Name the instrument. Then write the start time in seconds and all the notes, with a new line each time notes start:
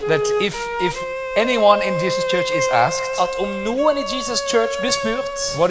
violin
0.00 G#4
0.52 A#4
0.94 C5
3.77 C#5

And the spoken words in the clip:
that if, if anyone in Jesus Church is asked, At om noen i Jesus Church blir spurt What